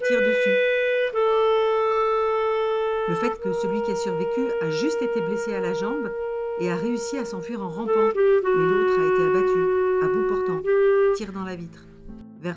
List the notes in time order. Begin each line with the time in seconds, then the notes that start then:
0.00 B4
1.13 A4
3.36 A#4
7.85 A4
8.14 G4
8.42 F#4
10.63 G4